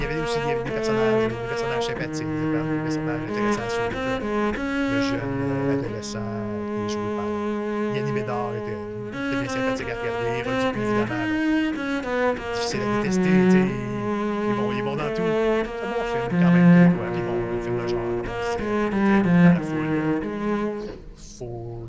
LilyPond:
\new Staff \with { instrumentName = "cello" } { \time 4/4 \tempo 4 = 92 ais4 a4 ais4 dis4~ | dis4 gis8 ais8 c'8 gis8 cis'4 | cis4 gis2.~ | gis2 cis'8 c'8 ais4 |
c'8 gis8 dis'4 cis'8 b8 ais8 gis8 | fis4 gis2 a4 | ais4 f4 ais,2 | ais8 gis8 g8 f8 dis4 gis4 | }